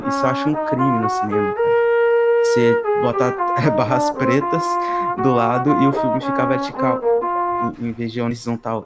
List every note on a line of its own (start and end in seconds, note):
0.00 0.52 C#4
0.53 0.78 D#4
0.78 1.01 F4
1.01 1.27 F#4
1.31 1.56 G#4
1.56 2.83 A#4
2.83 3.09 G#4
3.12 3.38 G4
3.38 3.63 F4
3.63 3.88 D#4
3.88 4.14 D4
4.14 4.39 C4
4.39 5.17 F4
5.17 5.67 F#4
5.67 5.92 F4
5.95 6.21 D#4
6.21 6.72 C#4
6.75 7.00 C4
7.00 7.21 A#3
7.21 7.72 F4